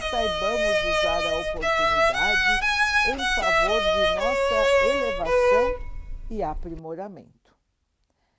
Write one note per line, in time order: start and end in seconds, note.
0.00 1.57 D#5
1.62 2.13 E5
2.13 2.61 F#5
2.61 3.13 G#5
3.18 3.42 F#5
3.42 3.68 E5
3.68 4.19 D#5
4.19 5.23 C#5
5.25 5.77 B4